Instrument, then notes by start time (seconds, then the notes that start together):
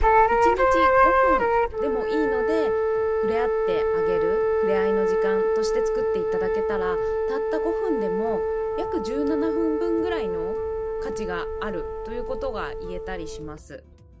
flute
0.02 A4
0.27 A#4
0.58 C5
1.39 A#4
1.72 A4